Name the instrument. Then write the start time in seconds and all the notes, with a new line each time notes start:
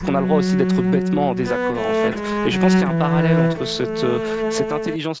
cello
0.01 F#3
1.44 B3
1.76 A3
2.15 G#3
2.50 F#3
2.87 E3
3.56 A3